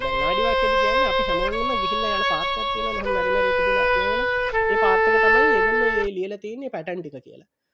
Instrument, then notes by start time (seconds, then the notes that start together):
oboe
0.00 C5
1.51 C#5
3.04 B4
4.52 A4